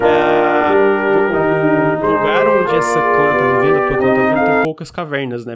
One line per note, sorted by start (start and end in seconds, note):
0.00 0.63 A#3
0.00 1.32 D4
0.00 0.66 F4
0.00 2.00 A#4
0.67 1.34 G3
0.67 2.00 G4
1.32 2.01 D#3
1.32 2.32 D#4
2.00 2.67 G#3
2.00 2.31 G#4
2.00 2.68 C5
2.31 2.65 G4
2.31 2.64 C5
2.65 3.31 A#3
2.65 3.64 F4
2.65 2.98 A#4
2.65 4.00 D5
2.99 3.31 G#4
3.31 3.98 B3
3.31 4.31 G4
3.64 3.98 G4
3.99 4.65 C4
3.99 4.65 D#4
3.99 4.33 D#5
4.35 4.65 A4
4.35 4.65 F5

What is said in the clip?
Uh, o, o, lugar onde essa clã tá vivendo, a tua clã tá vivendo, tem poucas cavernas, né?